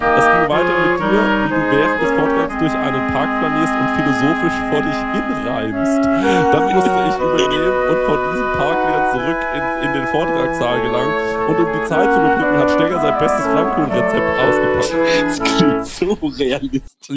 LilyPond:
<<
  \new Staff \with { instrumentName = "flute" } { \time 4/4 \tempo 4 = 121 dis''4 cis''2 c''4 | cis''4 dis''2.~ | dis''2.~ dis''8 e''8~ | e''8 fis''2 dis''4.~ |
dis''4. fis''4 gis''4.~ | gis''2 cis''2 | fis''4 d''4 e''8 d''8 cis''4 | d''8 cis''8 b'2 a'4 | }
  \new Staff \with { instrumentName = "oboe" } { \time 4/4 g'4 gis'4 ais'4 gis'4~ | gis'8 g'8 gis'2.~ | gis'1~ | gis'8 fis'4 ais'4 b'4.~ |
b'1~ | b'4. cis''4. a'8 gis'8 | fis'2 e'2 | a'2 gis'4 e'4 | }
  \new Staff \with { instrumentName = "clarinet" } { \time 4/4 ais4 f'4 dis'2 | cis'4 c'2.~ | c'2.~ c'8 cis'8~ | cis'4. fis'2~ fis'8~ |
fis'2~ fis'8 e'4.~ | e'1 | cis'4 d'4 b4 cis'8 b8 | a4 fis'4 e'8 d'8 cis'4 | }
  \new Staff \with { instrumentName = "bassoon" } { \time 4/4 dis4 f4 g4 gis4 | ais4 gis2.~ | gis2.~ gis8 cis'8~ | cis'8 ais4 fis4 b4.~ |
b4. dis'4 e'4.~ | e'8 e4 a2~ a8 | ais4 b4 gis4 a8 gis8 | fis8 e8 d4 e4 a,4 | }
>>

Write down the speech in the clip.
Es ging weiter mit dir, wie du während des Vortrags durch einen Park flanierst und philosophisch vor dich hinreimst. Dann musste ich übernehmen und von diesem Park wieder zurück in, in den Vortragssaal gelangen. Und um die Zeit zu überbrücken, hat Stenger sein bestes Flammkuchenrezept ausgepackt. Klingt so realistisch.